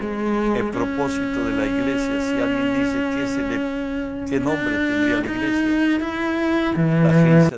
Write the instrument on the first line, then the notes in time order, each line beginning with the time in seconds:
cello
0.00 G#3
0.73 C#4
4.48 D4
5.27 D#4
6.00 E4
6.75 E3